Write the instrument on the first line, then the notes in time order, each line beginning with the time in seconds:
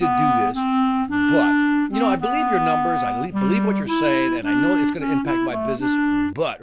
clarinet
0.00 B3
0.54 C4
1.08 D4
1.91 C4
2.19 B3
3.31 G3
3.86 E4
4.41 D4
4.97 C#4
5.24 E4
5.49 A3
5.78 D4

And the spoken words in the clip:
to do this, but you know, I believe your numbers, I believe what you're saying, and I know it's going to impact my business, but,